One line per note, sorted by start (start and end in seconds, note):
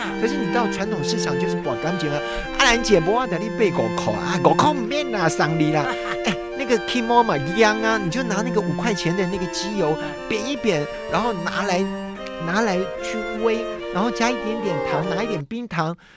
0.00 0.82 G3
0.00 0.77 E4
0.00 0.82 A#4
0.00 0.81 G5
0.77 1.63 F3
0.77 2.40 F4
0.77 1.63 A4
0.84 1.64 A5
1.63 2.42 A#3
1.63 2.44 D5
1.63 3.23 G5
2.42 3.23 C4
2.42 3.23 E4
2.42 4.87 C5
3.23 4.86 F3
3.23 7.28 F4
3.23 4.85 A5
4.89 7.32 A#3
4.89 7.29 D5
4.89 6.50 F5
6.50 8.10 G5
7.29 8.11 C4
7.29 8.12 E4
7.29 9.72 C5
8.10 8.92 F3
8.10 10.54 F4
8.10 10.53 A5
8.92 9.32 F4
9.33 9.72 E4
9.72 10.13 D4
9.72 12.15 D5
10.16 10.54 C4
10.54 10.94 A#3
10.54 12.96 G4
10.54 12.15 A#5
10.96 11.34 A3
11.34 12.15 G3
12.15 12.56 C4
12.15 13.81 C5
12.15 12.96 D#5
12.56 12.97 A#3
12.96 13.78 A3
12.96 14.59 F4
12.96 13.37 F5
13.37 13.78 D#5
13.78 14.59 A#3
13.78 15.41 A#4
13.78 14.60 D5
14.60 15.41 D#3
14.60 15.41 G4
14.60 15.02 C5
15.02 15.20 D5
15.20 15.40 D#5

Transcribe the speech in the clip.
可是你到传统市场就是不干净啊，阿兰姐不要在你背狗口啊，狗口面啊，上你啦， 哎，那个 Kimo 嘛一样啊，你就拿那个五块钱的那个鸡油煸一煸，然后拿来。拿来去煨，然后加一点点糖，哦、拿一点冰糖，